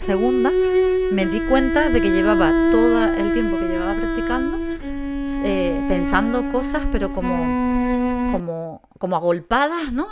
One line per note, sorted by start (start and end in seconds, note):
0.02 1.19 F#4
1.19 4.79 E4
4.80 7.20 C#4
7.21 8.40 B3